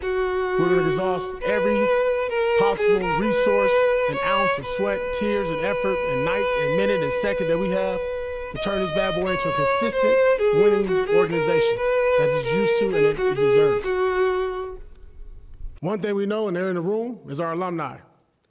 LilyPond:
\new Staff \with { instrumentName = "violin" } { \time 4/4 \tempo 4 = 130 fis'2. b'4~ | b'4 ais'4 gis'8 ais'8 b'4~ | b'4 cis''4 b'2~ | b'1~ |
b'2~ b'8 dis''4. | cis''4. c''4 gis'4 fis'8 | gis'8 ais'4 b'4. ais'4 | gis'8 fis'8 gis'4 fis'2 | }